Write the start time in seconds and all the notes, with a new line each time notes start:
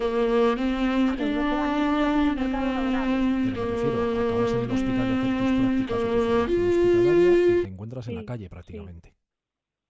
0.00 A#3
0.56 C4
1.19 D4
2.36 C4
3.55 A#3
4.68 C4
5.89 A#3
6.47 F4